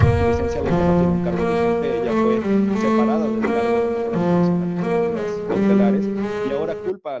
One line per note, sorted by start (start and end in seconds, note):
0.00 0.67 A#3
0.69 1.38 F3
1.38 2.07 A#3
2.08 2.42 A3
2.42 2.74 G3
2.74 3.43 A3
3.45 4.14 A#3
4.14 4.82 F3
4.82 5.15 A#3
5.15 5.50 G#3
5.53 6.21 G3
6.21 6.90 G#3